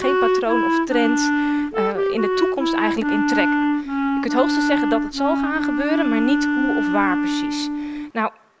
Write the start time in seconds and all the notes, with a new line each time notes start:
0.00 F#4
0.45 E4
0.87 D4
1.72 A4
1.95 G4
2.15 F#4
2.56 E4
2.98 D4
3.83 C#4
4.25 D4
5.13 C#4
5.52 D4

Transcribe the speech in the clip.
geen patroon of trend uh, in de toekomst eigenlijk in trekken. Je kunt hoogstens zeggen dat het zal gaan gebeuren, maar niet hoe of waar precies. Nou,